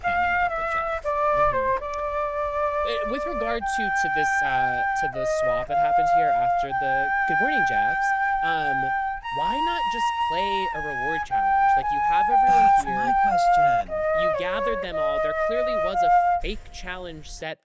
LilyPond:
\new Staff \with { instrumentName = "flute" } { \time 4/4 \tempo 4 = 117 f''4 e''4 d''4 c''8 d''8~ | d''2. g''4~ | g''2 dis''4 f''4~ | f''4 g''2.~ |
g''2 ais''2~ | ais''4 gis''4 g''4 gis''4 | g''4 gis''8 g''8 f''4 dis''4 | cis''4 dis''2 f''4 | }